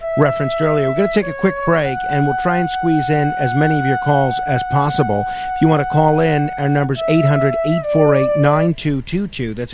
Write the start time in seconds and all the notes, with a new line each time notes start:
0.00 E5
1.21 C#5
1.81 F#5
6.95 E5
7.82 D5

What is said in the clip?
referenced earlier. We're going to take a quick break, and we'll try and squeeze in as many of your calls as possible. If you want to call in, our number's 800 848 9222. That's